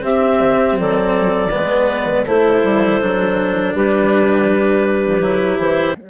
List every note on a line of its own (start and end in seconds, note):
0.00 1.48 C4
0.00 0.77 C4
0.00 0.77 G4
0.00 0.78 E5
0.77 1.52 F#3
0.77 1.51 A4
0.77 2.26 D5
1.50 2.25 G#3
1.50 2.24 B3
1.50 2.25 B4
2.25 2.62 A3
2.25 3.01 E4
2.25 3.75 A4
2.25 3.74 C5
2.63 3.00 G3
3.01 3.74 F#3
3.01 5.21 D4
3.74 5.20 G3
3.74 5.94 G4
3.74 5.58 B4
5.20 5.57 F#3
5.20 5.94 E4
5.58 5.94 E3
5.58 5.94 C5